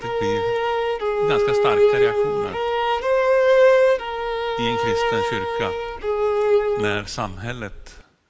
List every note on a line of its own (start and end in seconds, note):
0.00 0.99 A#4
0.99 2.49 G#4
2.52 3.01 A#4
3.01 3.98 C5
3.98 5.98 A#4
6.01 7.01 G#4